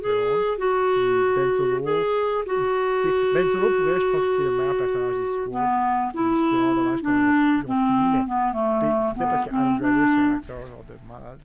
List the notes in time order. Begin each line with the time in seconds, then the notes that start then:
0.00 G#4
0.58 F#4
1.83 G#4
2.45 F#4
5.50 B3
6.13 E4
7.01 D4
7.66 C4
8.26 B3
8.52 A3
9.15 B3
9.50 C4
9.79 D4